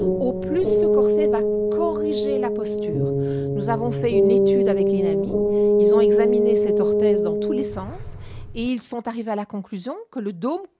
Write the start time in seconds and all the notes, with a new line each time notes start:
0.00 F#3
0.64 G#3
2.93 C#3
4.10 G3
5.32 G#3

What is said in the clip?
au plus ce corset va corriger la posture. Nous avons fait une étude avec l'INAMI. Ils ont examiné cette orthèse dans tous les sens et ils sont arrivés à la conclusion que le dôme